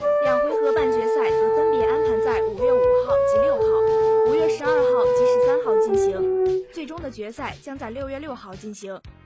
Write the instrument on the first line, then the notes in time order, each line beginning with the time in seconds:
horn
0.00 D5
0.50 A4
2.58 B4
3.05 C#5
3.56 A4
4.62 B4
5.64 A4
5.88 G4
6.14 F#4